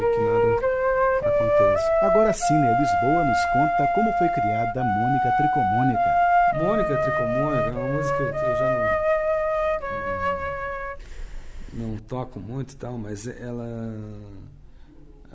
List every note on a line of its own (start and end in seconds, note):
0.00 0.59 A#4
0.61 1.20 C5
1.21 1.75 D5
1.75 2.34 E5
2.40 4.74 F5
4.74 5.93 F#5
5.93 6.52 F5
6.52 7.71 D#5
7.74 8.32 C#5
8.32 9.80 D#5
9.80 10.99 C#5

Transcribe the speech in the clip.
e que nada aconteça. Agora né, Lisboa nos conta como foi criada a Mônica Tricomônica. Mônica Tricomônica é uma música que eu, eu já não, não, não toco muito tal, mas ela